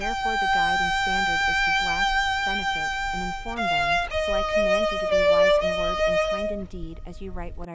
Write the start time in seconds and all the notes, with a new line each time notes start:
0.00 G5
3.56 F5
4.10 D#5
5.11 D5
5.60 D#5